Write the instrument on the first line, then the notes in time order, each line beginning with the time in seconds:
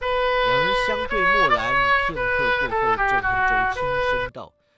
oboe
0.01 B4
1.09 C#5
1.49 D5
1.57 C#5
2.15 B4
2.70 A4
2.97 G4
3.21 F#4
3.75 B4